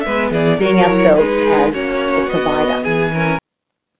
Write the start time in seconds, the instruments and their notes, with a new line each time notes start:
0.00 cello G#3, viola B3, violin B4 E5
0.30 cello E3, violin G#4 D5
0.57 cello F#3, viola F#4, violin A#4
0.63 violin C#5
0.88 viola E4
1.15 cello G#3, viola D#4, violin G#4 B4
1.72 cello A#3, viola C#4, violin F#4 C#5
2.27 cello B3, viola B3, violin D#5
2.83 cello E3, violin G#4 G#5
3.13 viola C#4, violin A#4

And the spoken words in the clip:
seeing ourselves as the provider.